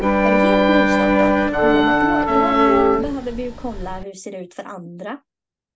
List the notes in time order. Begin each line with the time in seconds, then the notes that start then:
0.00 G3 D4 B4 G5
1.51 D3 A4 F#5
2.26 A3 C#4 E5
2.64 G4